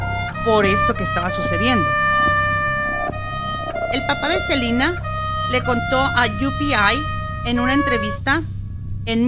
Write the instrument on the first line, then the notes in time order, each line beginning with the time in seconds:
oboe
0.00 F5
0.34 D#5
0.62 D5
0.94 D#5
1.27 D5
3.11 D#5
3.74 F5
5.03 D#5
5.63 F5
6.24 D#5
7.54 C#5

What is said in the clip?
por esto que estaba sucediendo. El papá de Selena le contó a UPI en una entrevista en